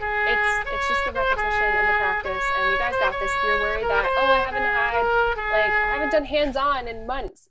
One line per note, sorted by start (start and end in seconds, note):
0.00 0.65 G#4
0.65 1.10 C#5
1.14 1.36 C5
1.36 2.24 G#4
2.24 2.91 C#5
2.91 3.11 C5
3.11 3.78 C#5
3.81 4.02 A#4
4.02 4.47 C5
4.51 4.92 G#4
4.92 5.36 A#4
5.36 6.25 G#4